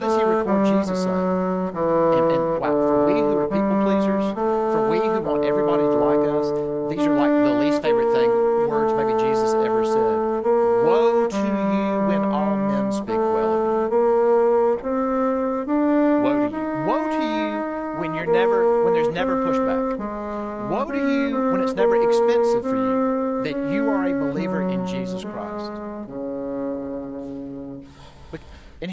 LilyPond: \new Staff \with { instrumentName = "bassoon" } { \time 4/4 \tempo 4 = 69 a8 g8 fis4 e4 d4 | g4 a4 d2 | d'4 ais4 a2 | ais4 g2 a4 |
ais4 c'4 d'4 dis'4~ | dis'4 ais4 c'4 gis4 | cis'8 c'8 ais4 c'4 cis'4 | fis4 gis4 cis2 | }